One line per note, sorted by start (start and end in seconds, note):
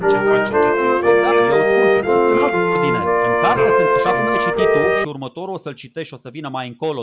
0.00 0.50 G3
0.00 0.25 D4
0.00 0.50 G4
0.00 0.52 A#4
0.25 0.50 D#4
0.50 1.01 A3
0.50 0.76 D4
0.50 1.52 F4
0.50 1.02 C5
0.76 1.01 C4
1.02 1.51 A#3
1.02 2.04 A#3
1.02 1.52 D5
1.51 2.01 G3
1.51 2.01 G4
1.51 2.02 D#5
2.01 2.52 A3
2.01 2.53 C4
2.01 2.50 F4
2.01 3.03 F5
2.50 3.02 F3
2.50 4.54 F4
2.50 3.00 A4
3.02 3.53 A#3
3.02 3.55 A#4
3.02 3.56 D5
3.55 4.05 A3
3.55 4.05 C5
3.55 4.04 C5
4.04 4.55 A#3
4.04 5.05 A#4
4.04 4.54 D5
4.55 4.81 A3
4.55 5.05 G4
4.55 5.05 D#5
4.83 5.05 G3